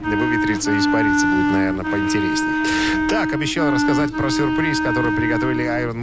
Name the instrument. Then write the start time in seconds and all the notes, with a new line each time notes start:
clarinet
0.00 D#4
0.62 D4
1.80 D#4
3.54 D4
4.10 D#4